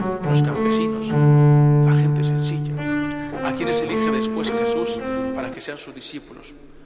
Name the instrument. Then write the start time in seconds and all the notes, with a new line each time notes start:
double bass
0.00 F#3
0.24 D3
0.55 A3
1.10 D3
2.77 D4
3.35 C4
3.60 A#3
3.91 A3
4.48 A#3
4.99 C4